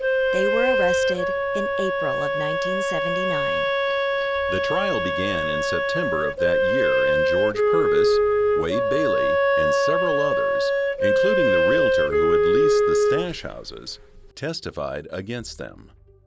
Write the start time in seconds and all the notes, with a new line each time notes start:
0.00 C5
1.15 C#5
6.36 C5
7.54 G#4
8.68 C#5
10.98 C5
12.09 G#4